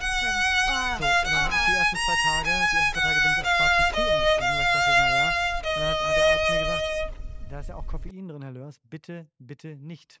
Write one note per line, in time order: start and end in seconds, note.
0.00 0.98 F#5
1.01 1.24 F5
1.24 1.49 F#5
1.51 1.94 G#5
1.94 2.43 A#5
2.44 2.93 G#5
2.94 3.43 F#5
3.43 3.92 F5
3.93 4.40 D#5
4.40 5.62 F5
5.63 7.09 D#5